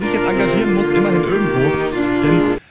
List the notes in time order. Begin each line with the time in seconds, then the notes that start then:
0.00 A#2 D4 F4 A#4
0.31 C3 C4
0.63 D3 A#3 F4
1.30 D#3 G4
1.62 D#4
1.91 A#2 D4 F4
2.25 G#3